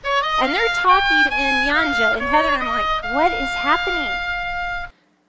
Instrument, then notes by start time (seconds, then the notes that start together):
oboe
0.04 C#5
0.22 D#5
0.44 F5
0.88 G5
1.30 G#5
1.74 F5
2.19 C#5
2.59 D#5
3.02 F5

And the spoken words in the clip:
And they're talking in Nyanja, and Heather and I'm like, what is happening?